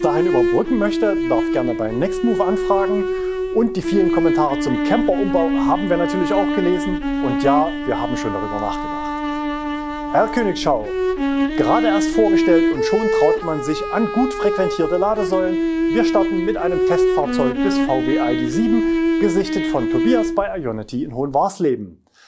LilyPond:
\new Staff \with { instrumentName = "viola" } { \time 4/4 \tempo 4 = 94 f'4 e'2 fis'4~ | fis'2 e'4 d'4 | cis'4 d'2 cis'4 | d'1~ |
d'4 fis'8 cis'8 dis'4 e'4 | a'4 gis'2~ gis'8. fis'16 | e'2 fis'4 b8 cis'8 | dis'4 e'4. dis'8 e'4 | }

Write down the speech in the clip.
dahin überbrücken möchte, darf gerne bei Nextmove anfragen. Und die vielen Kommentare zum Camperumbau haben wir natürlich auch gelesen. Und ja, wir haben schon darüber nachgedacht. Erlkönigschau Gerade erst vorgestellt und schon traut man sich an gut frequentierte Ladesäulen. Wir starten mit einem Testfahrzeug des VW ID7, gesichtet von Tobias bei Ionity in Hohenwarsleben.